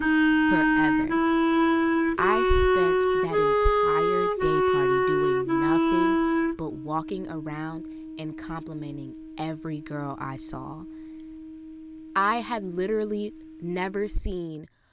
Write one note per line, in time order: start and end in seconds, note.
0.00 1.07 D#4
1.07 2.16 E4
2.18 3.27 F#4
3.30 4.36 G#4
4.36 5.45 F#4
5.45 6.53 E4
6.53 14.17 D#4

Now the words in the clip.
forever. I spent that entire day party doing nothing but walking around and complimenting every girl I saw. I had literally never seen